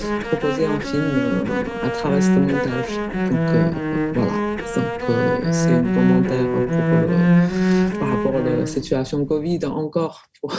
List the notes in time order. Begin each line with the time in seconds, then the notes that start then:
0.00 G#3
0.22 A#3
0.41 C4
0.59 G#3
0.83 C#4
1.48 B3
1.65 A#3
2.07 F#3
2.52 B3
2.68 A#3
2.88 G#3
3.13 F#3
3.31 E3
3.72 D#3
4.16 G#3
4.60 A#3
5.00 B3
5.43 E3
5.83 F#3
6.27 B2
6.67 E3
7.07 F3
7.49 F#3
7.91 G#3
8.32 D#3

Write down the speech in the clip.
proposer un film euh, à travers ce montage donc voilà Donc, c'est un commentaire pour le, par rapport à la situation Covid encore.